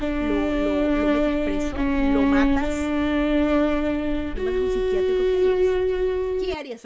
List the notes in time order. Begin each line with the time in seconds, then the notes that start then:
0.00 D4
1.76 C#4
2.60 D4
4.37 F#4